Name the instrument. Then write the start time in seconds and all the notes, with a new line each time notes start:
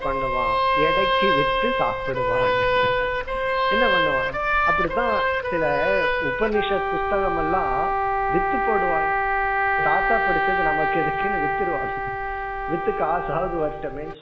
oboe
0.00 C5
2.14 B4
3.26 C5
4.32 D5
4.88 C5
5.42 B4
6.52 G4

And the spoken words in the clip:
பண்ணுவான்? எடைக்கு விட்டு சாப்பிடுவான். என்ன பண்ணுவான்? அப்படித்தான் சில உபனிஷத் புஸ்தகம் எல்லாம் வித்து போடுவாங்க. தாத்தா படிச்சது நமக்கு எதுக்குன்னு வித்துருவாங்க. வித்து காசாவது வரட்டமேன்னு